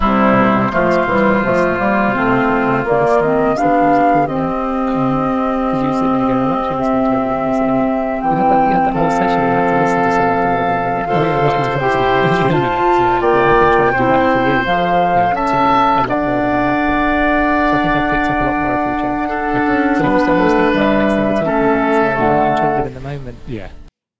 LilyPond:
<<
  \new Staff \with { instrumentName = "flute" } { \time 4/4 \tempo 4 = 84 c''1 | d''8 dis''8 f''4 dis''2~ | dis''4. e''2 g''8~ | g''8 f''2.~ f''8~ |
f''8 g''4 a''4 g''4.~ | g''8 f''4 a''4 fis''4.~ | fis''1~ | fis''4 e''2 fis''4 | }
  \new Staff \with { instrumentName = "oboe" } { \time 4/4 e'4 f'2.~ | f'4 g'2.~ | g'1~ | g'8 a'2. c''8~ |
c''2~ c''8 d''4 c''8~ | c''4. e''4 d''4.~ | d''2. a'4 | b'2 a'2 | }
  \new Staff \with { instrumentName = "clarinet" } { \time 4/4 g4 a8 g8 a8 ais8 c'4 | ais8 c'8 d'4 c'2~ | c'1~ | c'2.~ c'8 a'8~ |
a'8 g'4 f'2 e'8~ | e'8 a'2.~ a'8~ | a'2. d'4~ | d'2 cis'4 a4 | }
  \new Staff \with { instrumentName = "bassoon" } { \time 4/4 c4 f8 e8 f8 g8 a4 | ais4 b4 c'2~ | c'2.~ c'8 e8~ | e8 f2. f'8~ |
f'8 e'4 f'4 ais4 c'8~ | c'8 f4 cis'4 d'4.~ | d'2.~ d'8 cis'8 | b8 a8 g4 a4 d4 | }
>>